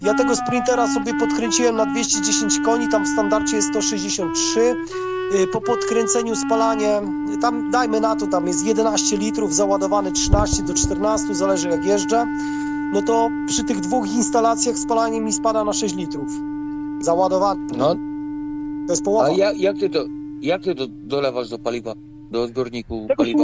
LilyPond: \new Staff \with { instrumentName = "clarinet" } { \time 4/4 \tempo 4 = 86 cis'8 b8 cis'8 d'8 e'8 cis'8 d'4~ | d'2 e'4 fis'4 | g'4 cis'4 d'2~ | d'1~ |
d'1~ | d'1~ | d'1~ | d'1 | }